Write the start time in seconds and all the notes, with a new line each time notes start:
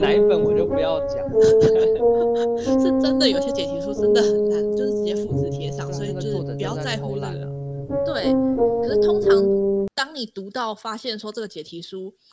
0.00 G#3
0.69 C#4
1.32 A3
1.98 A#3
2.65 C4
3.30 C#4
3.96 G#3
5.30 C#3
7.89 C#4
8.23 C4
8.57 A#3
8.88 G#3
9.23 G3